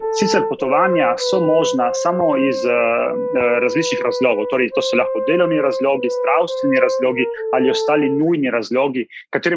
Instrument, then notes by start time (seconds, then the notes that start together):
horn
0.00 A4
0.59 C5
1.18 B4
1.76 C5
2.96 B4
4.71 C5
5.90 B4
6.47 C5
7.06 A#4
7.36 A4